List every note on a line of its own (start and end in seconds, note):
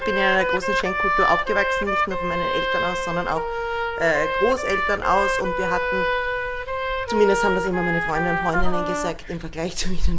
0.00 0.38 C5
0.38 0.59 B4
0.61 0.82 C5
0.84 1.45 D5
1.45 1.86 C5
1.86 2.06 D5
2.10 3.35 C5
3.35 4.13 A#4
4.13 4.55 C5
4.56 4.98 D5
5.02 5.43 C5
5.43 6.66 B4
6.66 7.07 C5
7.07 7.69 A#4
7.72 8.13 G#4
8.13 8.52 G4
8.52 8.62 F4
8.63 8.71 D#4
8.71 9.13 D4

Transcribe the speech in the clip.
bin in einer großen Schenkkultur aufgewachsen, nicht nur von meinen Eltern aus, sondern auch äh, Großeltern aus. Und wir hatten, zumindest haben das immer meine Freunde und Freundinnen gesagt, im Vergleich zu ihnen